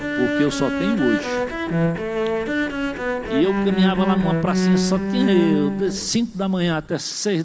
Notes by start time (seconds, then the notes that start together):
0.00 D4
0.49 C#4
0.98 D4
1.22 B3
1.50 E4
1.70 E3
1.97 A3
2.46 D4
2.70 C#4
2.97 B3
3.26 A3
3.44 G3
3.70 F#3
3.96 G3
4.21 E3
4.44 F#3
4.96 G3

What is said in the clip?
porque eu só tenho hoje. E eu caminhava lá numa pracinha, só tinha eu, de 5 da manhã até 6